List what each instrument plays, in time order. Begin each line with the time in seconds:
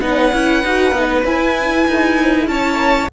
0.00 cello B3, viola D#4, violin B4 F#5
0.32 cello C#4, viola E4
0.63 cello D#4, viola F#4
0.92 cello B3, viola D#4
1.24 cello E4, viola E4, violin G#5
1.87 cello D#4
2.47 cello C#4, violin C#5 A5